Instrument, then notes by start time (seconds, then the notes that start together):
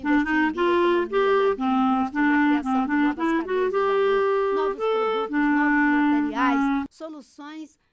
clarinet
0.03 D4
0.24 D#4
0.55 F4
1.10 G4
1.56 C4
2.12 D4
2.62 C4
2.86 D4
3.16 E4
3.44 F#4
3.70 G4
4.77 A4
5.29 D4
6.33 C#4